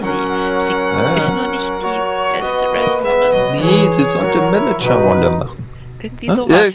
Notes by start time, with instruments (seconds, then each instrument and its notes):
0.00 double bass F#3, trombone C#4, saxophone A#4, violin F#5
1.81 trombone F#4, violin C#5
2.41 double bass B3, saxophone B4, violin D#5
2.74 double bass A#3
3.02 double bass G#3, trombone B3, violin E5
3.32 double bass F#3, violin D#5
3.60 double bass E3, trombone G#4, violin C#5
4.21 double bass F#3, trombone F#4, saxophone A#4
4.53 trombone E4
4.80 double bass B2, trombone D#4, saxophone F#4, violin B4